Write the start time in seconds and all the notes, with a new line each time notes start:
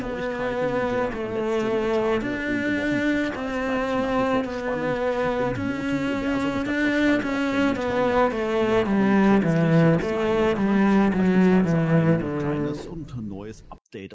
0.00 B3
1.13 A3
2.21 D4
3.35 C4
4.44 B3
5.55 C#4
6.66 D4
7.22 C#4
7.75 B3
8.31 A3
8.86 G3
9.43 E3
10.02 A3
10.56 G3
11.13 F#3
11.64 E3
12.21 D3